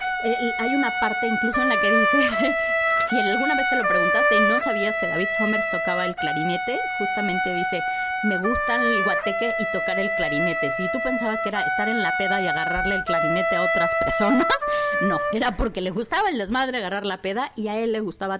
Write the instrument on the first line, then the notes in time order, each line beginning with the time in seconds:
trumpet
0.00 F#5
1.53 D5
2.31 E5
3.08 F#5
3.83 D5
4.60 E5
6.17 F#5
8.43 D5
9.22 E5
11.53 F#5
13.06 E5
14.60 D5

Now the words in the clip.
eh, hay una parte incluso en la que dice, si alguna vez te lo preguntaste y no sabías que David Somers tocaba el clarinete, justamente dice, me gusta el guateque y tocar el clarinete. Si tú pensabas que era estar en la peda y agarrarle el clarinete a otras personas, no, era porque le gustaba el desmadre agarrar la peda y a él le gustaba